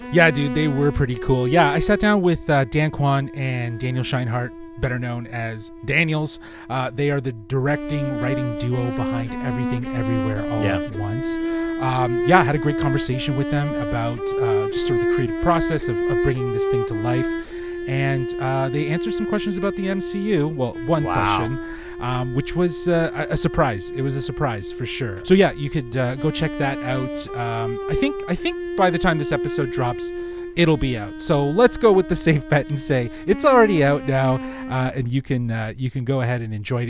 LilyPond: \new Staff \with { instrumentName = "viola" } { \time 4/4 \tempo 4 = 55 b4 fis'4 e'2~ | e'2. d'4 | c'8 b8 c'8 d'8 e'4 f'8 e'8 | d'4 g'8 f'8 e'8 f'8 g'8 e'8 |
f'2. e'4 | f'1 | d'4 g'4 f'2 | dis'2~ dis'8 cis'8 c'4 | }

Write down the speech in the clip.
Yeah, dude, they were pretty cool. Yeah, I sat down with uh, Dan Kwan and Daniel Scheinert, better known as Daniels. Uh, they are the directing, writing duo behind Everything Everywhere All Yeah. at Once. Um, yeah, I had a great conversation with them about uh, just sort of the creative process of, of bringing this thing to life. And uh, they answered some questions about the MCU. Well, one Wow. question, um, which was uh, a surprise. It was a surprise for sure. So yeah, you could uh, go check that out. Um, I think I think by the time this episode drops, it'll be out. So let's go with the safe bet and say it's already out now, uh, and you can uh, you can go ahead and enjoy it.